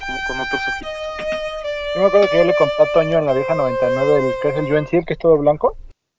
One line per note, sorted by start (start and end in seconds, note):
0.00 0.82 G5
0.83 1.64 D#5
1.64 3.27 D5
3.27 4.92 C5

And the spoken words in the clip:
como, con otros ojitos. Yo me acuerdo que yo le compré a Toño en la vieja 99 el que es el UNC, el que es todo blanco.